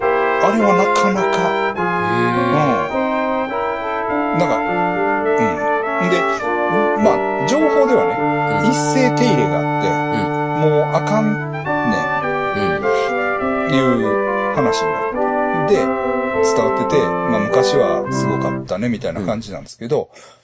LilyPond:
<<
  \new Staff \with { instrumentName = "trumpet" } { \time 4/4 \tempo 4 = 103 c''4 f''4 g''4 gis''4 | g''2. f''4~ | f''4 e''8 d''8 e''4 d''4 | e''4. f''4. fis''4~ |
fis''2.~ fis''8. g''16 | a''4 g''4 f''4 e''4 | d''4 c''4 d''4 e''4~ | e''4 d''2 c''4 | }
  \new Staff \with { instrumentName = "saxophone" } { \time 4/4 g'4 c''4 ais'4 gis'4 | cis''4 c''4 ais'8 a'4.~ | a'2~ a'8 g'8 f'4 | ais'4 a'2.~ |
a'1 | d''2 c''8 d''4 c''8 | b'4 a'4 g'2 | a'2 g'8 f'8 e'4 | }
  \new Staff \with { instrumentName = "trombone" } { \time 4/4 e'4 f'4 e'4 f'4~ | f'4 dis'4 e'2 | d'2 cis'4 d'4~ | d'4 cis'4 d'2~ |
d'2.~ d'8 e'8 | fis'4 g'2.~ | g'8 f'8 e'4 d'4 c'4~ | c'2 b4 g4 | }
  \new Staff \with { instrumentName = "tuba" } { \time 4/4 ais4 gis4 g4 f4 | c'8 ais8 c'4 cis'4 d'4 | f8 g8 a2 ais8 a8 | g4 a4 d2~ |
d1 | d'8 cis'8 b8 g8 a8 b8 c'4 | g4 a4 b4 c'8 b8 | a8 g8 f4 g4 c4 | }
>>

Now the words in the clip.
あれはなかなか、へえ。うん。なんか、うん。んで、んまあ、情報ではね、うん。一斉手入れがあって、うん。もうあかんねん、みたいうん。な、いう話になって。で、伝わってて、まあ昔はすごかったね、みたいな感じなんですけど、